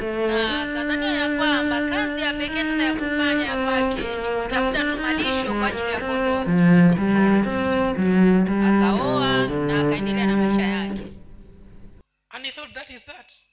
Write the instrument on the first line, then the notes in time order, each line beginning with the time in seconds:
cello
0.00 A3
0.49 D4
2.48 D#4
2.98 D4
3.46 C4
4.00 A#3
4.50 C4
4.75 D4
4.97 D#4
5.23 C4
5.46 G#3
5.71 A#3
6.00 C4
6.45 F3
6.97 G3
7.45 C4
7.96 F#3
8.47 G3
8.99 C3
9.48 D3
9.97 G3